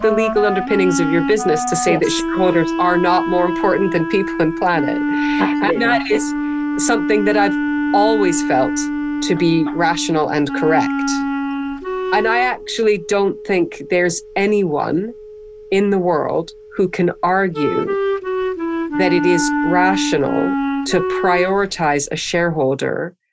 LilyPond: \new Staff \with { instrumentName = "clarinet" } { \time 4/4 \tempo 4 = 89 a8 b8 cis'4 b4 e'4~ | e'2. d'4~ | d'8 cis'8 d'2.~ | d'2.~ d'8 cis'8~ |
cis'4. fis'4 gis'4.~ | gis'1~ | gis'2 a'8 g'8 fis'8 e'8 | d'2 cis'4 fis'4 | }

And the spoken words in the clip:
the legal underpinnings of your business to say yes. that shareholders are not more important than people and planet Absolutely. and that is something that i've always felt to be rational and correct and I actually don't think there's anyone in the world who can argue that it is rational to prioritize a shareholder